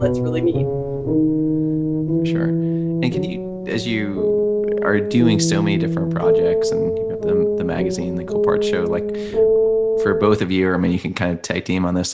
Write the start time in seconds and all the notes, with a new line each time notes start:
0.00 B2
0.53 C#3
1.06 D#3
2.06 E3
3.11 F#3
4.16 G#3
5.16 E3
6.20 A3
7.19 G#3
7.77 F#3
8.28 G#3
9.32 A3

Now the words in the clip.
That's really neat. For sure. And can you, as you are doing so many different projects and you've got the, the magazine, the Cool Parts Show, like for both of you, or I mean, you can kind of tag team on this.